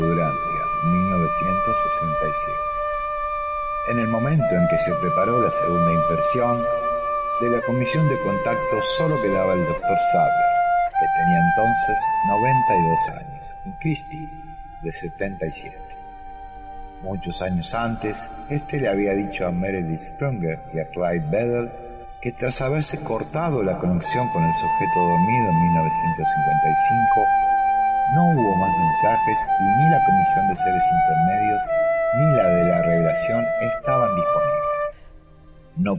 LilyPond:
\new Staff \with { instrumentName = "flute" } { \time 4/4 \tempo 4 = 55 d''1 | e''8 d''2~ d''8 c''4~ | c''4 f''4 g''4 a''4 | g''1~ |
g''1~ | g''2 a''2 | g''2 a''4 g''4 | fis''4 e''2 d''4 | }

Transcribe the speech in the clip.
Durantia, 1967. En el momento en que se preparó la segunda impresión, de la comisión de contacto solo quedaba el doctor Sadler, que tenía entonces 92 años, y Christie, de 77. Muchos años antes, este le había dicho a Meredith Sprunger y a Clyde Bedell que tras haberse cortado la conexión con el sujeto dormido en 1955, no hubo más mensajes y ni la Comisión de Seres Intermedios ni la de la revelación estaban disponibles. No